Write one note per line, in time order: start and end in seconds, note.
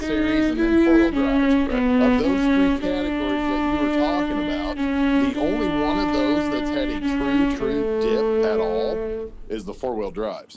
0.00 0.56 D#4
0.56 1.12 E4
1.12 1.68 C#4
1.71 2.22 B3
2.22 2.78 C#4
2.80 4.76 D4
4.76 5.32 C#4
5.34 7.01 D4
7.01 7.57 C#4
7.59 9.27 A3